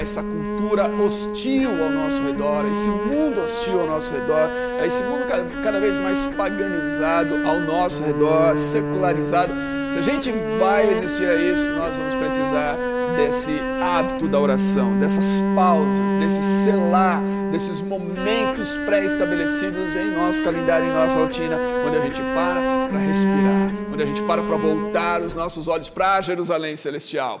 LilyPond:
\new Staff \with { instrumentName = "cello" } { \time 4/4 \tempo 4 = 76 gis2 cis'4 gis4 | ais4 b2 cis'4 | d'2 d2 | cis'4 a4 d'4 c'4 |
b4 c'4 g2~ | g2. c'8 d'8~ | d'4 dis'4 c'4 b4 | c'4 g4 gis2 | }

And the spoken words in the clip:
essa cultura hostil ao nosso redor, a esse mundo hostil ao nosso redor, a esse mundo cada, cada vez mais paganizado ao nosso redor, secularizado, se a gente vai resistir a isso, nós vamos precisar desse hábito da oração, dessas pausas, desse selar, desses momentos pré-estabelecidos em nosso calendário, em nossa rotina, onde a gente para para respirar, onde a gente para para voltar os nossos olhos para Jerusalém celestial,